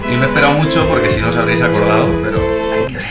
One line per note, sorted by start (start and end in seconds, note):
0.00 0.57 G#3
0.00 0.60 B3
0.00 0.57 B4
0.00 0.30 E5
0.32 0.61 D5
0.59 1.19 A3
0.59 0.89 C4
0.59 0.87 E4
0.59 1.19 C5
0.88 1.19 D4
0.88 1.17 F#4
1.19 2.32 E3
1.19 2.87 E4
1.19 2.29 G#4
1.19 2.33 B4
2.29 2.87 A3
2.29 2.86 A4
2.29 2.87 C5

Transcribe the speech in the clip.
Y me he esperado mucho porque si no os habréis acordado, pero hay que ver